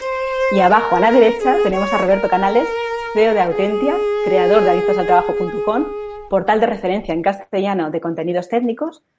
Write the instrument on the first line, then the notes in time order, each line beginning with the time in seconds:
violin
0.00 C5
0.70 A#4
1.40 G#4
1.73 C#5
2.10 A#4
3.49 G#4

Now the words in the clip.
Y abajo a la derecha tenemos a Roberto Canales, CEO de Autentia, creador de adictosaltrabajo.com, portal de referencia en castellano de contenidos técnicos,